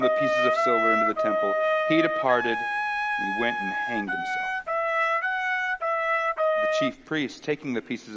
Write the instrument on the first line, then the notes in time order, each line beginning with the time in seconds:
trumpet
0.00 D#5
0.55 E5
1.16 D#5
2.27 G#5
4.07 F#5
4.66 E5
5.21 F#5
5.80 E5
6.37 D#5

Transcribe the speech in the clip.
the pieces of silver into the temple, he departed and he went and hanged himself. The chief priest, taking the pieces